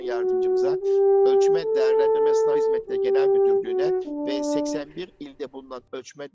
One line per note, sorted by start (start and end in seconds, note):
0.00 0.80 F#4
0.80 1.61 G4
1.61 2.82 A4
2.87 3.63 G4
3.63 4.04 F#4
4.05 4.86 D4